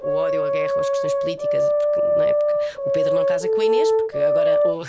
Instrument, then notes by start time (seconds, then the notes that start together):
horn
0.00 C#5
1.37 D5
2.75 C#5
3.41 A4
4.12 D5